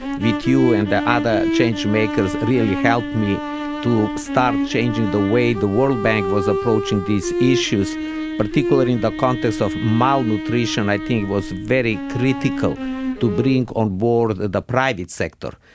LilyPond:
\new Staff \with { instrumentName = "viola" } { \time 4/4 \tempo 4 = 141 cis'8 d'8 e'4 d'4 e'4 | d'2 cis'4 d'4~ | d'2 cis'4 d'4~ | d'4 g'2.~ |
g'4 f'4 dis'2 | f'4 dis'2.~ | dis'1 | cis'2 c'4 gis4 | }